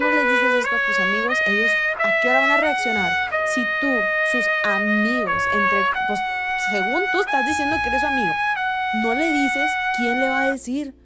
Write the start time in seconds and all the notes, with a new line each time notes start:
0.00 B4
0.64 C#5
1.29 D#5
1.98 E5
2.63 F#5
3.31 D#5
5.26 C#5
5.94 F#5
7.26 G#5
8.55 F#5